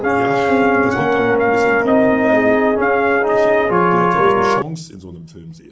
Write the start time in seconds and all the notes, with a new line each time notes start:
0.00 C#4 G#4 F5
0.47 C4
0.90 A#3 A#4 F#5
1.39 F5
1.83 C4 D#4 D#5
2.33 G#4
2.75 C#4 F5
3.22 D#4 D#5
3.68 F3 F4 C#5
4.15 G3 A#4